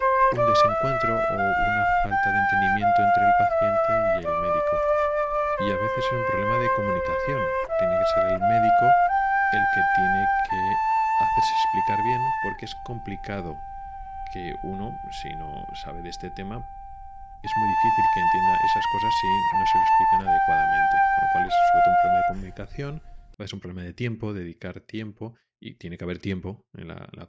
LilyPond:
\new Staff \with { instrumentName = "flute" } { \time 4/4 \tempo 4 = 86 c''8 d''8 e''4 f''4 g''4 | f''4 e''4 d''2 | c''2. e''4 | f''4 g''2 a''4~ |
a''2 g''2~ | g''1~ | g''4 a''2 ais''4 | a''4 g''4.~ g''16 f''4~ f''16 | }